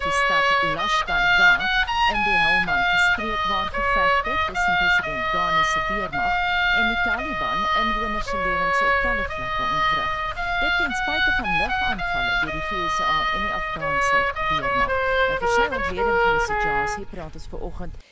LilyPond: \new Staff \with { instrumentName = "oboe" } { \time 4/4 \tempo 4 = 113 cis''4. dis''8 f''4 fis''8 ais''8 | gis''4 f''4 dis''4 cis''4 | dis''8 f''4 dis''2 f''8~ | f''4. dis''2 cis''8~ |
cis''4. dis''2 f''8~ | f''8 fis''4 gis''8 fis''8 f''4 dis''8~ | dis''2 cis''4 dis''8 cis''8 | c''4 ais'8 c''16 cis''16 ais'4 gis'4 | }